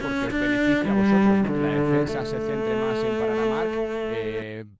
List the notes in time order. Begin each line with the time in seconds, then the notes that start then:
0.00 C#4
0.30 D4
0.85 G3
1.47 D3
2.06 A3